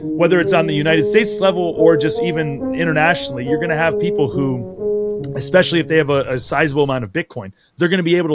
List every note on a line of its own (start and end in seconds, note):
0.00 0.42 D#3
0.42 0.85 G3
0.86 1.72 G#3
1.75 2.14 A3
2.14 2.58 A#3
2.60 3.00 C4
3.00 3.43 C#4
3.46 3.86 A#3
3.86 4.29 G#3
4.32 4.75 F#3
4.78 5.19 G#3
5.19 6.05 C#3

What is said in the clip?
whether it's on the United States level or just even internationally, you're gonna have people who especially if they have a, a, sizable amount of Bitcoin, they're to be able to